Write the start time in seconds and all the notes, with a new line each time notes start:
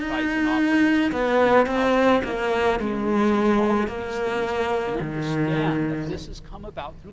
0.00 D#4
1.12 B3
1.66 C4
2.23 A#3
2.79 G#3
3.87 A#3
5.00 D#3